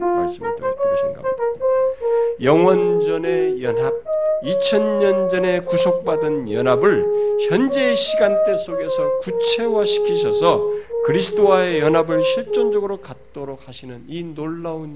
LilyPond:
\new Staff \with { instrumentName = "horn" } { \time 4/4 \tempo 4 = 149 f'4 ais'8 c''8 cis''4 c''8 ais'8 | c''4 ais'4 gis'2 | fis'4 ais'4 dis''4 cis''4~ | cis''2 c''4 ais'4 |
gis'2. cis''4 | dis''4. cis''8 c''4 ais'4 | gis'2. ais'4 | gis'4 ais'4 c''4 gis'4 | }